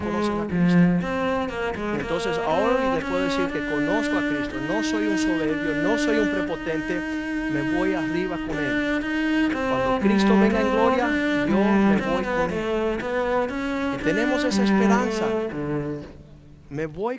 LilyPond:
\new Staff \with { instrumentName = "cello" } { \time 4/4 \tempo 4 = 120 gis4 f4 c'4 ais8 gis8 | ais4 c'4 cis'4 d'4~ | d'4 dis'2 d'4~ | d'4 dis'2.~ |
dis'4 d'4 dis'4 c'4 | g4 c'4 d'4 g4 | c'8 b8 a4 b4 cis'4 | d'4 g4 a4 d4 | }